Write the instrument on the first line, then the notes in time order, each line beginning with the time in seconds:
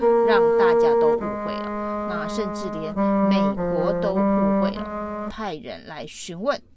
bassoon
0.00 A#3
1.19 G#3
2.95 G3
3.56 F3
4.13 G3
4.74 G#3